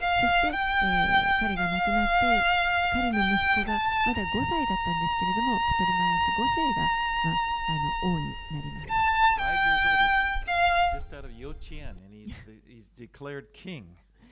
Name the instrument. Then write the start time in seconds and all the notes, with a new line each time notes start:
violin
0.00 F5
0.52 G5
1.56 F5
3.12 G5
3.67 A5
4.14 A#5
8.88 A5
9.38 G5
10.47 F5